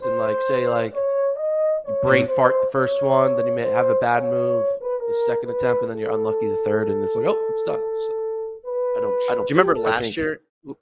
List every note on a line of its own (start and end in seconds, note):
0.00 0.91 C5
0.92 1.36 C#5
1.36 1.81 D#5
1.84 2.27 C#5
2.27 2.72 C5
2.74 3.61 C#5
3.61 4.07 C5
4.11 4.79 C#5
4.80 5.00 B4
5.00 5.45 A#4
5.45 5.90 B4
5.91 8.63 A4
8.63 9.54 B4
9.54 9.75 G4
9.75 9.97 A4